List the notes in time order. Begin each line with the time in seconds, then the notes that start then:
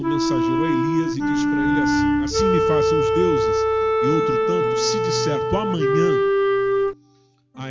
0.00 E4
1.16 D4
2.31 A4
5.77 G4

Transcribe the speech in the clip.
um mensageiro a Elias e diz para ele assim: Assim me façam os deuses, e outro tanto, se de certo amanhã, a